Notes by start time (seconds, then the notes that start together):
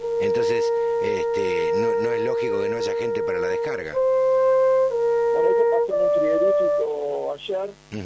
0.00 A#4
3.92 C5
4.90 A#4
5.90 D5